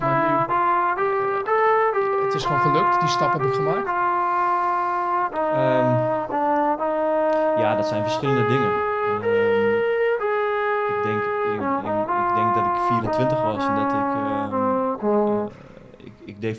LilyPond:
\new Staff \with { instrumentName = "trombone" } { \time 4/4 \tempo 4 = 124 e'4 f'4 g'4 a'4 | g'4 f'2 g'4 | f'2. dis'4~ | dis'4 d'4 dis'2~ |
dis'4 gis'2 ais'4~ | ais'4 gis'2. | cis'8 dis'8 f'2 dis'4 | cis'2 c'4 gis4 | }